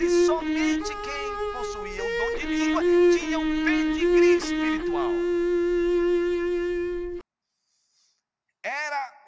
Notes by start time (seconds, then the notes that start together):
0.00 F4
0.40 D#4
0.80 G#4
1.98 A#4
2.43 D#4
2.79 F4
3.21 D#4
3.99 F4
4.43 D#4
4.79 F4